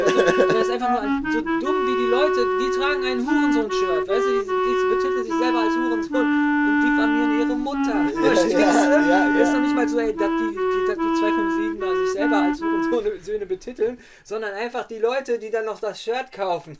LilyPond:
\new Staff \with { instrumentName = "clarinet" } { \time 4/4 \tempo 4 = 148 fis'2 b8 cis'8 dis'8 e'8 | fis'1 | d'4 fis'4 g'4 fis'4~ | fis'4 e'2 d'4~ |
d'2. cis'8 d'8 | e'4 d'2.~ | d'4 e'4 fis'4 e'4~ | e'4 fis'4 d'4 e'4 | }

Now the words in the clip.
Oder so, sondern ist einfach nur an, so dumm wie die Leute, die tragen ein Hurensohn-Shirt. Weißt du, die, die betiteln sich selber als Hurensohn und diffamieren ihre Mutter. Verstehst ja, du? ja, ja. Ist noch nicht mal so, ey, dass die, die, dass die 257er sich selber als Hurensohn-Söhne betiteln, sondern einfach die Leute, die dann noch das Shirt kaufen.